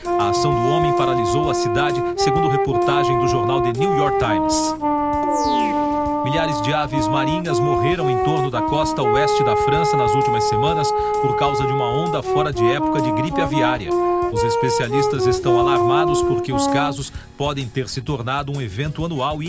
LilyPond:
\new Staff \with { instrumentName = "saxophone" } { \time 4/4 \tempo 4 = 113 f'1 | g'4 f'2 g'4 | dis'4 d'2.~ | d'4 dis'4 f'4 fis'4 |
dis'4 gis'2.~ | gis'2. fis'8 f'8 | dis'4 cis'8 dis'8 f'4 ais'4 | gis'8 fis'8 f'2 cis'4 | }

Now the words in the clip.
A ação do homem paralisou a cidade, segundo reportagem do jornal The New York Times. Milhares de aves marinhas morreram em torno da costa oeste da França nas últimas semanas por causa de uma onda fora de época de gripe aviária. Os especialistas estão alarmados porque os casos podem ter se tornado um evento anual e